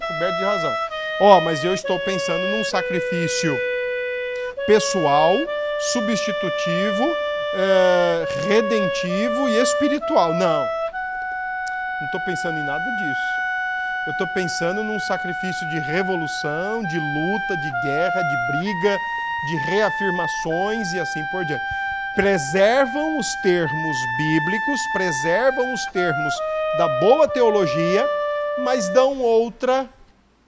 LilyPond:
\new Staff \with { instrumentName = "clarinet" } { \time 4/4 \tempo 4 = 66 e''4 dis''4 cis''4 b'4~ | b'4 cis''4 d''2~ | d''4 cis''4 d''4 e''4 | fis''1~ |
fis''2~ fis''8 g''4 f''8~ | f''8 ais''4 a''4 g''4.~ | g''2 a''2 | g''8 f''8 dis''4 d''2 | }